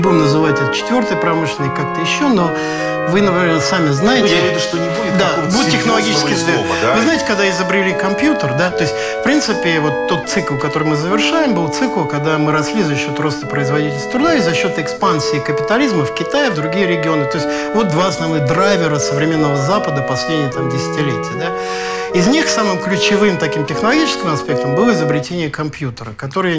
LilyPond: <<
  \new Staff \with { instrumentName = "trumpet" } { \time 4/4 \tempo 4 = 76 gis'8 ais'8 c''4 cis''4 dis''4 | e''4 dis''4 e''4 fis''4 | gis''4 a''4 gis''4 fis''4 | gis''4 e''4 fis''2~ |
fis''4 e''2 cis''4~ | cis''8. d''16 e''4 fis''2 | e''4 dis''4 cis''2 | dis''4 b'4 cis''4 dis''4 | }
  \new Staff \with { instrumentName = "horn" } { \time 4/4 dis'4 gis'2 ais'8 c''8 | cis''4 c''4 cis''4 b'4~ | b'4 cis''4 d''4 cis''4 | b'4 a'2.~ |
a'4 b'2 a'4~ | a'8 b'8 cis''4 d''2~ | d''8 cis''4 b'4. ais'4~ | ais'4 gis'4 fis'2 | }
  \new Staff \with { instrumentName = "trombone" } { \time 4/4 c'8 cis'8 dis'4 f'4 fis'4 | gis'2. fis'4 | e'1 | d'4 e'4 d'2~ |
d'4 b2 e'4~ | e'4 a'2 b'4~ | b'8 fis'4. gis'4 fis'4 | dis'2 cis'4 b4 | }
  \new Staff \with { instrumentName = "tuba" } { \time 4/4 gis2 f4 dis4 | cis4 gis4 cis'4 dis'4 | e'4 cis'4 gis4 a4 | b4 cis'4 d'2~ |
d'4 gis2 a4~ | a2 d'8 cis'8 b8 a8 | gis8 ais8 b4 e4 fis4 | g4 gis4 ais4 b4 | }
>>